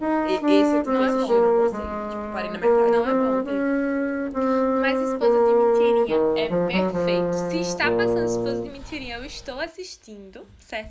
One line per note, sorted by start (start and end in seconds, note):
0.00 0.41 D#4
0.41 0.85 D4
0.85 1.27 C4
1.27 1.70 A#3
1.71 2.58 G#3
2.61 3.03 A#3
3.03 3.44 C4
3.44 4.31 C#4
4.33 5.20 C4
5.20 6.07 A#3
6.07 6.49 D#3
6.49 6.71 F3
6.72 6.92 F#3
6.92 7.79 F3
7.81 8.68 A#2